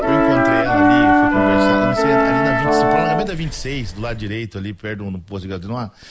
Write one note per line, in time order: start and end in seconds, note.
0.00 0.66 C#4
0.00 0.64 E4
0.00 0.34 A4
0.00 0.64 E5
0.34 0.64 G4
0.64 1.94 D4
0.64 1.32 D4
0.64 1.29 F#4
0.64 1.30 F#5
1.31 1.96 G3
1.31 1.95 B4
1.31 2.62 E5
1.95 2.61 A3
1.95 2.60 C#4
1.95 3.26 A4
2.61 3.26 D3
2.61 3.27 A3
2.61 3.28 F#5